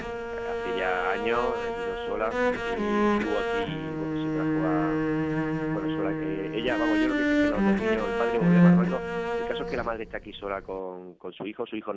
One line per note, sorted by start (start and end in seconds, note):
0.00 2.31 A#3
2.31 2.54 B3
2.55 2.77 A#3
2.77 3.21 G#3
3.22 3.67 A#3
3.67 6.67 D#3
6.68 7.09 D#4
7.09 7.54 D4
7.56 7.78 G3
7.78 7.98 A3
7.98 8.40 A#3
8.40 8.84 F3
8.89 9.78 A#3